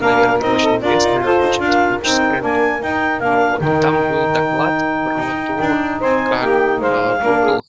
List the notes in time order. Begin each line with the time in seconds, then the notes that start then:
0.00 A#3 D4 A#4 F5
0.40 C4 D#4 D#5
0.61 A4
0.80 D4 F4 A#4 D5
1.01 D#4
1.21 F4 A4 C5
1.39 D#4
1.59 D4 A#4 F5
2.02 C4 D#4 G5
2.39 A#3 D4 G#5
2.81 D#4 G5
3.19 A#3 D4 F5
3.59 D#3 D#4 G5
5.18 D#4
5.61 D4
5.99 C4 C5 G#5
6.40 A#3 G4 G5
6.80 G#3 C5 F5
7.20 A#3 D4 A#4
7.41 G#4